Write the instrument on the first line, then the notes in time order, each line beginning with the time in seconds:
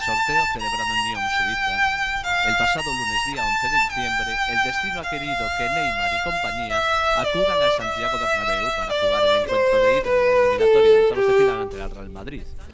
violin
0.00 A5
0.59 A#5
1.14 G5
2.23 F5
2.78 A#5
3.36 A5
3.89 G5
5.03 F5
6.69 E5
7.23 D5
7.80 E5
8.89 D5
9.47 C5
10.04 B4
10.58 A4
11.14 G4